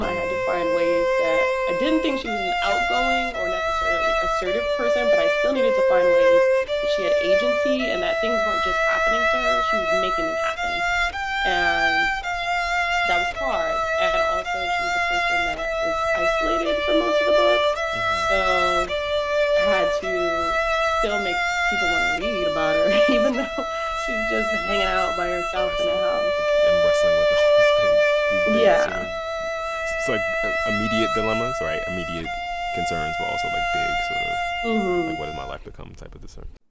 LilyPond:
\new Staff \with { instrumentName = "violin" } { \time 4/4 \tempo 4 = 54 c''2 f''4 e''4 | d''4 c''4 d''4 e''4~ | e''4. f''8 g''4 f''4 | e''4 f''4 e''4 d''4 |
e''4 d''4 e''4 f''4 | d''4 e''2 d''4~ | d''2 e''2~ | e''4 f''2. | }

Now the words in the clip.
Mm-hmm. I had to mm-hmm. find ways that I didn't think she was an outgoing or necessarily assertive person, but I still needed to find ways that she had agency and that things weren't just happening to her, she was making them happen. And that was hard. And also, she was a person that was isolated for most of the book. Mm-hmm. So I had to still make people want to read about her, even though she's just hanging out by herself, by herself in a house and wrestling with all these big, these big yeah. sort of, it's like uh, immediate dilemmas, right? Immediate concerns, but also like big sort of mm-hmm. like what does my life become type of concern.